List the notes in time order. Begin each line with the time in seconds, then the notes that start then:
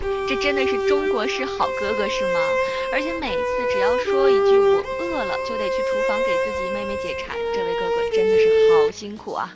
0.01 G4
1.60 C5
3.26 B4
4.05 G4
4.84 C5
7.30 A#4
8.11 A4